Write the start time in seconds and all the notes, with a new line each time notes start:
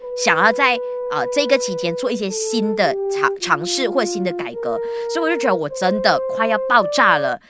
0.00 B4
2.27 A4
2.81 G4
3.40 F4
4.52 A#4
5.69 C5
6.79 D5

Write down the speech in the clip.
想要在。啊、呃，这个期间做一些新的尝尝试或者新的改革，所以我就觉得我真的快要爆炸了。